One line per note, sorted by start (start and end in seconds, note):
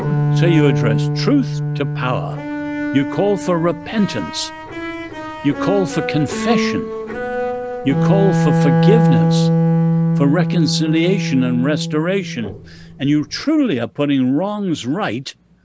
0.00 2.35 D3
2.35 3.89 D4
3.89 4.68 D#4
4.71 5.10 E4
5.11 5.50 D#4
5.52 5.90 C#4
5.90 6.29 B3
6.31 7.10 A3
7.12 7.89 B3
7.89 12.43 E3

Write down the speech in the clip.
So you address truth to power. You call for repentance. You call for confession. You call for forgiveness, for reconciliation and restoration. And you truly are putting wrongs right